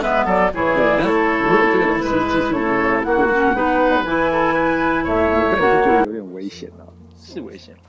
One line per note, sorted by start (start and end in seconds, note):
0.00 0.26 G#3
0.00 0.50 B3
0.00 0.25 B4
0.00 0.26 E5
0.25 0.51 F#3
0.25 0.50 A4
0.25 0.53 D5
0.53 1.03 E3
0.53 3.31 E4
0.53 1.04 G#4
0.53 0.76 C#5
0.76 1.02 D5
1.03 2.03 A3
1.03 2.04 A4
1.03 2.00 C#5
2.00 2.52 G#3
2.00 2.50 B4
2.00 2.55 B4
2.51 3.03 A3
2.51 3.06 A4
2.51 3.01 C#5
3.02 3.54 A#3
3.02 3.56 F#4
3.02 4.03 F#5
3.32 3.54 C#4
3.54 4.04 B3
3.54 4.04 D#4
3.54 4.31 B4
4.04 5.06 E3
4.04 5.56 E4
4.04 5.05 G#5
4.32 4.53 A4
4.53 5.04 B4
5.04 5.56 A3
5.04 6.05 C#5
5.04 5.57 E5
5.57 6.05 A#3
5.57 5.83 F#4
5.57 6.05 F#5
5.84 6.05 E4